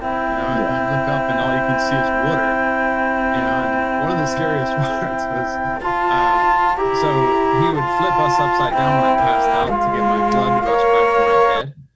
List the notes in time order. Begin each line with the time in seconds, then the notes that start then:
0.00 C4 E4 C5 G5
5.80 F4 A5
6.75 E4 G4 A#5
7.74 F4 A5
8.70 C4 E4 G5
9.18 A#3
9.67 G#3 F4 F5
10.63 A#3 A#4 C#5